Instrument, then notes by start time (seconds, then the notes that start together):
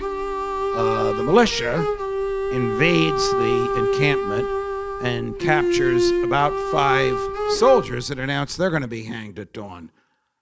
viola
0.00 G4
1.49 A#4
1.74 G#4
1.98 G4
5.39 F4
6.38 G4
7.35 G#4
7.61 G4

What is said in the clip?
Uh, the militia invades the encampment and captures about five soldiers that announce they're going to be hanged at dawn.